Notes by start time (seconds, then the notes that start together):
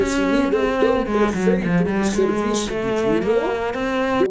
0.00 C#4
0.53 C4
1.06 G#3
1.33 F#3
1.64 F3
1.86 G3
2.14 G#3
2.69 A3
3.22 A#3
3.74 C4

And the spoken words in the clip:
esse nível tão perfeito de serviço divino do